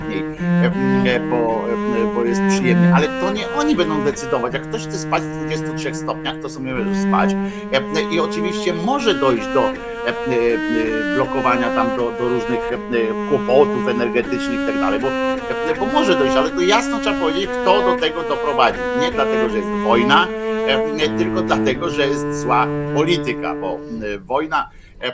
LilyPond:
\new Staff \with { instrumentName = "cello" } { \time 4/4 \tempo 4 = 80 dis8 f8 g8 dis8 gis4 g8 f8 | c'8 ais8 gis8 ais8 dis2~ | dis4 g4 gis2 | cis'8 c'8 ais4 dis'8 d'8 c'4 |
ais4 gis2 cis'4 | c'8 ais8 c'4 cis'4~ cis'16 b8. | ais4 b8 a8 gis4 a4 | a,4 d2. | }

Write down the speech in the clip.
w niej, bo, bo jest przyjemnie, ale to nie oni będą decydować, jak ktoś chce spać w 23 stopniach, to sobie może spać. I oczywiście może dojść do blokowania tam do, do różnych kłopotów, energetycznych i tak dalej, bo, bo może dojść, ale to jasno trzeba powiedzieć, kto do tego doprowadził. Nie dlatego, że jest wojna, tylko dlatego, że jest zła polityka, bo wojna